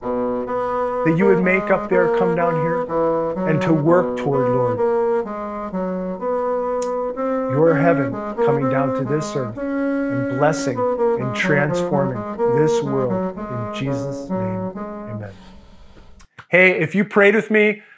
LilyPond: \new Staff \with { instrumentName = "bassoon" } { \time 4/4 \tempo 4 = 126 b,4 b4. ais8 gis4 | ais4 b4 e4 fis4 | b,4 b4 ais4 gis4 | fis4 b2 c'4 |
cis'4 gis8 ais8 c'4 gis4 | cis'2~ cis'8 b8 ais8 gis8 | fis8 f8 fis8 gis8 ais4 gis8 fis8 | gis4 cis4 fis4 gis4 | }